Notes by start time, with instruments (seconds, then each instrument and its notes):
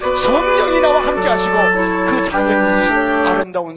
0.00 bassoon B3, clarinet F#4, oboe B4, flute D5
1.15 bassoon F#3, oboe A4
1.74 clarinet E4, flute C#5
2.31 bassoon G3, clarinet D4, oboe G4, flute B4
2.87 bassoon A3
2.93 flute C#5